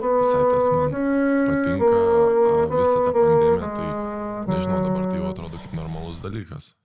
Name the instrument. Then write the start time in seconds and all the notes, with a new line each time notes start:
bassoon
0.00 B3
0.90 C#4
1.78 A#3
2.69 B3
3.13 A#3
3.60 G#3
4.46 F#3